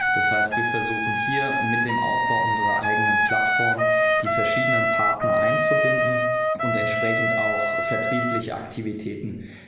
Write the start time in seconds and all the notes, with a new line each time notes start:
0.00 F#5
0.50 G#5
1.88 A#5
2.82 G#5
3.29 F#5
3.77 D#5
4.25 E5
5.20 D#5
6.58 E5